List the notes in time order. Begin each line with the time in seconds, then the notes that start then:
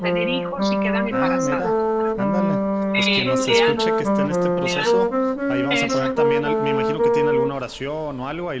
0.00 F3
0.57 G3
1.10 C4
1.62 A3
2.16 G3
3.24 C4
3.47 A#3
3.75 A3
4.03 G3
4.29 F3
4.83 A#3
5.10 C4
5.35 C#4
5.87 C4
6.15 A#3
6.43 A3
6.97 A#3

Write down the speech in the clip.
tener hijos y quedan embarazadas. Ah, mira, ándale. Pues quien nos escuche que esté en este proceso, ahí vamos a poner también, me imagino que tiene alguna oración o algo, ahí